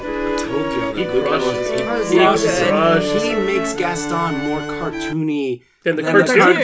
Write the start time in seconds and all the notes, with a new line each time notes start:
0.00 D4 E4 G#4 B4
0.47 C#4 A#4 C#5
0.95 B3 F#4 B4 D5
1.64 A3
1.88 G#3 E4
2.36 A3 A4 C#5
2.59 G3
2.82 F#3 D4 D5
3.04 D3
3.28 A3 E5
3.51 C#4
3.73 D3 D4 F#5
4.91 E4 G5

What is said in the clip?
I told y'all that He Luke crushes Evans it. he Oh, so crushes good. it. Crushes He it. makes Gaston more cartoony Then the than cartoon, the cartoon.